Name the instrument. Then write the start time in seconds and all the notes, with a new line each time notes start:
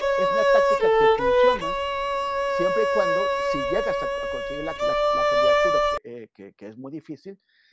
violin
0.00 C#5
0.80 A4
1.18 B4
1.60 C#5
4.78 D5